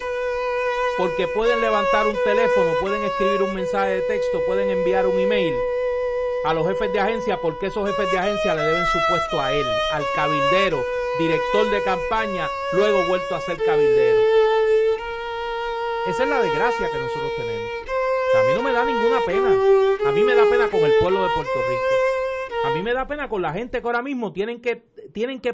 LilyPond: \new Staff \with { instrumentName = "violin" } { \time 4/4 \tempo 4 = 84 b'2 cis''4 b'4 | cis''4 b'2.~ | b'2. cis''8 dis''8 | e''4 dis''4 cis''4 b'4~ |
b'4 cis''2 a'4~ | a'4 ais'2.~ | ais'4 c''4 ais'4 g'4 | gis'4 a'8 ais'8 c''4. ais'8 | }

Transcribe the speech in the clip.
Porque pueden levantar un teléfono, pueden escribir un mensaje de texto, pueden enviar un email a los jefes de agencia porque esos jefes de agencia le deben su puesto a él, al cabildero, director de campaña, luego vuelto a ser cabildero. Esa es la desgracia que nosotros tenemos. A mí no me da ninguna pena. A mí me da pena con el pueblo de Puerto Rico. A mí me da pena con la gente que ahora mismo tienen que, tienen que